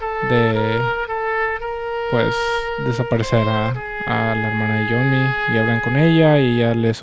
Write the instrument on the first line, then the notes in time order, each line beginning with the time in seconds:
oboe
0.00 A4
0.54 A#4
1.07 A4
1.60 A#4
3.20 C5
3.74 G#4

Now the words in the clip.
de pues desaparecer a, a la hermana de John y hablan con ella y ella les